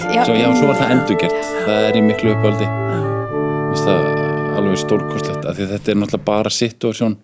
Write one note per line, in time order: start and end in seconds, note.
0.00 0.54 F3
0.00 1.64 D4
0.00 2.74 A4
0.00 1.09 F5
0.54 1.08 G3
1.08 2.17 A3
1.08 3.00 E5
1.66 2.20 B3
2.20 3.29 A2
2.20 3.28 C#4
2.74 3.27 G4
3.02 5.47 D5
3.27 5.47 D3
3.27 5.46 A3
3.27 5.45 F#4